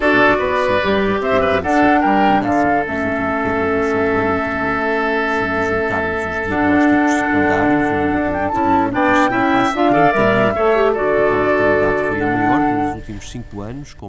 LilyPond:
<<
  \new Staff \with { instrumentName = "flute" } { \time 4/4 \tempo 4 = 148 d''2. e''4 | fis''4 g''4 f''4 e''4~ | e''1~ | e''1 |
fis''1~ | fis''8 g''8 a''4 g''2 | f''4 e''2 d''4~ | d''2 fis''2 | }
  \new Staff \with { instrumentName = "oboe" } { \time 4/4 a'4 b'2 c''8 b'8 | a'4 ais'4 a'2~ | a'1~ | a'1~ |
a'1~ | a'2 d''4 e''4~ | e''8 d''4. cis''4 a'4~ | a'1 | }
  \new Staff \with { instrumentName = "clarinet" } { \time 4/4 fis'2 g'2 | d'2. cis'4~ | cis'1~ | cis'1 |
d'1~ | d'4 e'4 d'4 e'4 | f'8 a'8 ais'4 a'8 g'8 fis'4~ | fis'2 d'2 | }
  \new Staff \with { instrumentName = "bassoon" } { \time 4/4 d'4 b4 g4 c'4 | d'4 g4 d4 a4~ | a1~ | a1 |
d'2 d2 | d'4 cis'4 b4 cis'4 | d'4 g4 a4 d4~ | d1 | }
>>